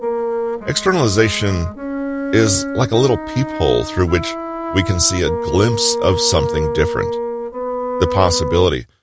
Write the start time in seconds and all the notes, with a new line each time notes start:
0.00 A#3
0.60 G#3
1.75 C#4
2.91 D#4
4.06 E4
5.23 A#3
7.51 B3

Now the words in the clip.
Externalization is like a little peephole through which we can see a glimpse of something different, the possibility